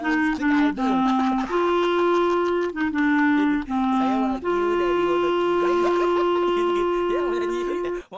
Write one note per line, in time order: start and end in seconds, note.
0.00 0.37 D#4
0.37 0.74 D4
0.74 1.47 C4
1.48 2.72 F4
2.72 2.91 D#4
2.91 3.64 D4
3.67 4.40 C4
4.41 8.01 F4